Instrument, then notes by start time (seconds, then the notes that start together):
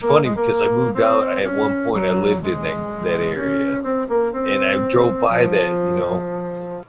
bassoon
0.01 A#3
0.24 G#3
0.35 A#3
0.94 C4
1.44 C#4
1.94 F#3
2.42 G#3
3.36 C#4
3.83 C4
4.08 A#3
4.32 C4
5.29 F3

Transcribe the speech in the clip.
funny because I moved out. At one point, I lived in that, that area and I drove by that, you know,